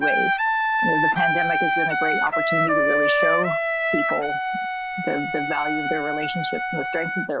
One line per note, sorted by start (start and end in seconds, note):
0.00 0.38 G5
0.38 1.15 A5
1.15 1.90 G5
1.90 2.28 F#5
2.31 2.68 E5
2.68 3.44 D5
3.44 4.21 E5
4.21 7.29 F#5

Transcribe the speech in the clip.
ways. You know, the pandemic has been a great opportunity to really show people the, the value of their relationships and the strength of their